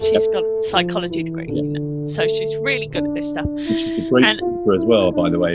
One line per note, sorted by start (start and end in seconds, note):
0.00 0.72 A3
0.74 1.10 F3
1.10 1.46 E3
1.48 2.16 D3
2.16 2.89 A3
2.94 3.65 D4
3.65 4.38 E4
4.41 4.76 F4
4.76 5.12 E4
5.12 5.47 D4